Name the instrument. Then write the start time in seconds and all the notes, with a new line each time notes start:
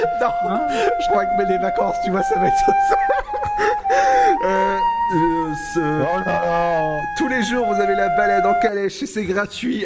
flute
0.00 F5
2.13 G5
3.26 G#5
3.83 G5
4.36 A#5
5.44 G#5
7.60 F5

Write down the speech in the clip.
Non, je crois que mais les vacances, tu vois, ça va être ça. Euh, euh, ce- Oh Tous les jours, vous avez la balade en calèche et c'est gratuit.